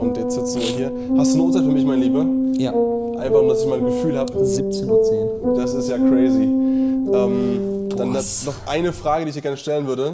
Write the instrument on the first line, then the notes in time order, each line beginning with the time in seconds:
tuba
0.00 B3
1.08 C4
2.71 A#3
3.28 A3
3.79 B3
4.33 G3
4.86 A3
5.43 B3
5.97 C4
7.06 G3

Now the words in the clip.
Und jetzt sitzen wir hier. Hast du eine Uhrzeit für mich, mein Lieber? Ja, Einfach nur, dass ich mal ein Gefühl habe. 17.10 Uhr. Das ist ja crazy. Ähm, dann noch eine Frage, die ich dir gerne stellen würde.